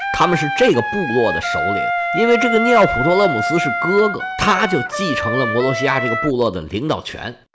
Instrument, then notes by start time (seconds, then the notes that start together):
trumpet
0.00 G5
0.72 G#5
1.42 F5
4.18 F#5
4.91 D5
5.59 E5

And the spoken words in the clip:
他们是这个部落的首领，因为这个涅奥普托勒姆斯是哥哥，他就继承了摩罗西亚这个部落的领导权。